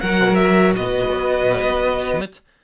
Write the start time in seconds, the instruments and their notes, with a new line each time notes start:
0.00 cello F#3, viola F#4, violin A#4 F#5
0.35 violin E5
0.75 cello B3, violin B4 D#5